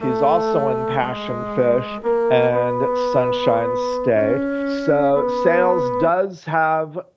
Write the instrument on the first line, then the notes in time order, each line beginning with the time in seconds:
bassoon
0.00 A3
1.01 G#3
2.02 A#3
2.50 B3
4.14 C#4
5.13 B3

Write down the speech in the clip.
He's also in Passion Fish and Sunshine State. So Sayles does have